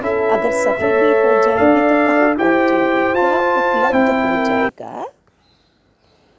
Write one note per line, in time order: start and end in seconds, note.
0.00 0.78 C#4
0.00 0.79 E4
0.00 0.41 A4
0.00 1.56 E5
0.41 0.80 B4
0.78 1.56 A3
0.78 2.36 A4
0.78 1.57 C#5
1.56 2.36 D4
1.56 2.35 D5
1.56 2.34 F5
2.36 3.13 E4
2.36 3.14 G4
2.36 4.32 C5
2.36 3.15 G5
3.13 3.91 F4
3.13 3.93 A5
3.91 4.69 C4
3.91 4.69 E4
3.91 4.69 G5
4.33 4.69 A#4